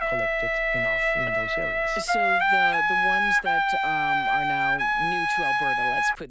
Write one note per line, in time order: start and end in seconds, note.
0.00 2.05 E5
2.07 2.40 F5
2.40 2.72 G5
2.72 3.40 G#5
3.44 4.78 G5
4.78 6.14 G#5